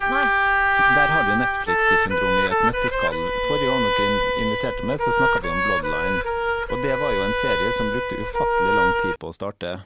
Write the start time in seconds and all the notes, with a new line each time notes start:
0.00 G4
1.66 A4
2.09 B4
2.50 A4
2.73 B4
2.90 C5
3.11 B4
4.98 A#4
5.42 C#5
5.82 B4
6.24 A#4
6.68 B4
8.33 A#4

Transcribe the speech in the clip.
Nei. Der har du Netflix-syndrom i et nøtteskall. Forrige gang dere inviterte meg, så snakka vi om Bloodline. Og det var jo en serie som brukte ufattelig lang tid på å starte.